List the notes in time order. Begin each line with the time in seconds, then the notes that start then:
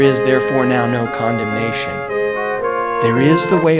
0.00 G#3 G#4 C5 D#5
1.04 C#4 C#5 F5
1.57 C#3
2.08 G#3 C5 D#5
2.35 F#4
2.58 A#3 F4 C#5
2.87 A#4
3.14 F3 C5
3.39 A4
3.50 D#4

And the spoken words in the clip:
is, therefore, now no condemnation. There is the way